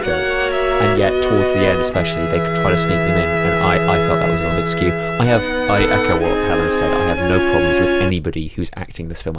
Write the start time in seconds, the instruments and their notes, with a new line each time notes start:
0.00 cello A#3, viola F#4, clarinet C#5, violin F#5
0.51 violin E5
0.97 cello B3, clarinet B4, violin D#5
1.92 cello E3, viola G#4, violin E5
5.23 cello B3, viola D#4, violin F#5
5.73 clarinet A4
6.20 cello C4, clarinet G#4, violin G#5
7.15 cello C#4, viola F4, clarinet C#5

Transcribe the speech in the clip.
joke. And yet, towards the end, especially, they could try to sneak them in, and I, I felt that was a little bit skew. I have, I echo what Helen said. I have no problems with anybody who's acting this film.